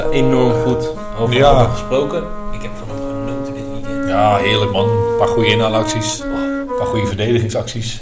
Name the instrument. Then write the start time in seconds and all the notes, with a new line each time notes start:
bassoon
0.00 D#3
0.94 G#3
2.86 C#3
3.81 C#4
4.27 B3
4.74 A#3
5.68 D#4
6.18 C#4
6.66 B3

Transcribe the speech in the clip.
enorm goed. Over Ja. Gesproken. Ik heb van hem genoten dit weekend. Ja, heerlijk man. Een paar goede inhaalacties. Oh. Een paar goede verdedigingsacties.